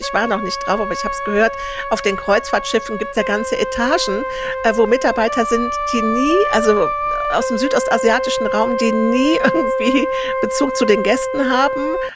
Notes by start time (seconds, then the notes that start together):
0.01 C#5
3.15 C5
5.25 D5
7.37 C5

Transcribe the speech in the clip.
Ich war noch nicht drauf, aber ich habe es gehört. Auf den Kreuzfahrtschiffen gibt es ja ganze Etagen, äh, wo Mitarbeiter sind, die nie, also aus dem südostasiatischen Raum, die nie irgendwie Bezug zu den Gästen haben,